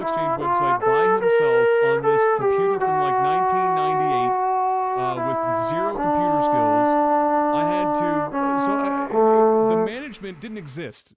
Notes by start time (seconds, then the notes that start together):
0.00 E4
0.40 F4
0.80 A4
1.20 A#4
2.03 A4
2.40 G4
2.80 F#4
5.15 E4
5.97 D4
8.30 C#4
9.11 A3